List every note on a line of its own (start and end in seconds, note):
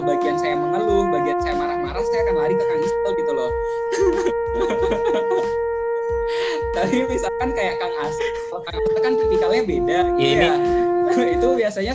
0.00 1.93 F4
1.95 8.72 A#4
8.73 9.67 A4
9.67 11.61 F4